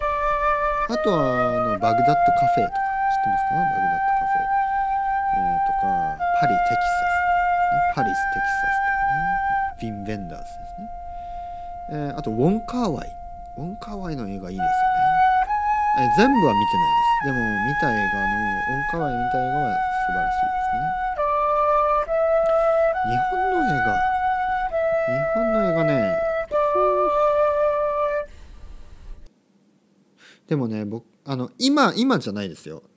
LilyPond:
\new Staff \with { instrumentName = "flute" } { \time 4/4 \tempo 4 = 68 d''4 dis''4 f''4 g''4~ | g''2. f''4~ | f''4 g''2 f''4~ | f''1~ |
f''8 fis''4 gis''4 ais''4 gis''8~ | gis''4. fis''2~ fis''8 | d''4 e''4 fis''2 | e''2 d''2 | }